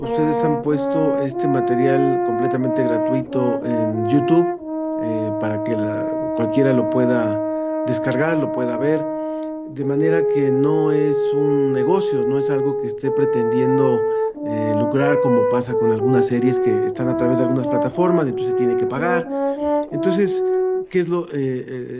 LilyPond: \new Staff \with { instrumentName = "horn" } { \time 4/4 \tempo 4 = 92 ais4 cis'4 f'2 | dis'4 cis'8 dis'8 f'4 dis'4~ | dis'1~ | dis'2. gis'4~ |
gis'1 | a'2 d'4 b'4 | a'8 g'8 fis'4 e'4 d'8 e'8 | fis'4 b8 cis'8 d'8 e'8 fis'4 | }